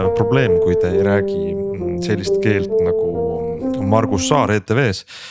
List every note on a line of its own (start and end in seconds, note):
0.01 0.44 A#3
0.44 0.89 A3
0.90 1.79 G3
1.79 2.24 F3
2.25 2.68 G3
2.68 3.13 A3
3.13 3.58 A#3
3.61 4.47 C4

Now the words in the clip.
probleem, kui te ei räägi mm, sellist keelt nagu mm, Margus Saar ETV-s.